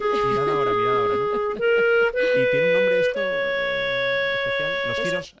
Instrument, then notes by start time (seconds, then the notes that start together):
clarinet
0.00 G#4
1.58 A#4
2.13 B4
3.14 C#5